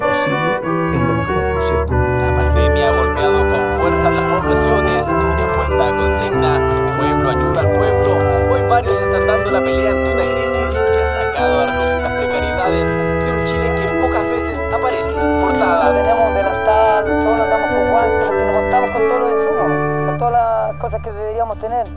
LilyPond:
<<
  \new Staff \with { instrumentName = "trumpet" } { \time 4/4 \tempo 4 = 95 d''4 cis''2 b'4 | d''4 b'4 c''4 d''4 | c''4 b'4 a'2 | g'2 d''4 e''4~ |
e''4 fis''4 g''4 fis''4 | e''1 | fis''4 g''2 fis''4~ | fis''4 e''4. d''4. | }
  \new Staff \with { instrumentName = "horn" } { \time 4/4 cis''8 b'4. ais'4 fis'4 | a'4 g'2 fis'4 | g'8 a'8 b'8 g'4. fis'4 | d'2 b'4 c''4~ |
c''2 b'2~ | b'2. a'4~ | a'4 b'4 a'2 | b'2 a'2 | }
  \new Staff \with { instrumentName = "trombone" } { \time 4/4 d'8 fis'8 g'8 cis'8 fis'8 e'8 d'4~ | d'2 e'4 a4 | e'4 d'4 e'4 d'8 c'8 | b2 g'2~ |
g'4 a'4 dis'8 e'4 dis'8 | gis'2. e'4 | d'2 e'4 d'4~ | d'2 cis'4 fis'4 | }
  \new Staff \with { instrumentName = "tuba" } { \time 4/4 b4 e4 fis4 b,4 | fis4 g4 e4 d4 | e8 fis8 g4 c4 d4 | g,2 g4 c'4 |
b4 a4 b2 | e2 e'4 cis'4 | d'8 c'8 b4 cis'4 d'8 cis'8 | b8 a8 g4 a4 d4 | }
>>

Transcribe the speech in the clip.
posible es lo mejor, ¿no es cierto? La pandemia ha golpeado con fuerza en las poblaciones Bajo esta consigna, pueblo ayuda al pueblo, hoy varios están dando la pelea ante una crisis que ha sacado a relucir las precariedades de un Chile que pocas veces aparece. Portada. No tenemos un delantal, todos andamos con guantes porque no contamos con todos los insumos, con todas las cosas que deberíamos tener.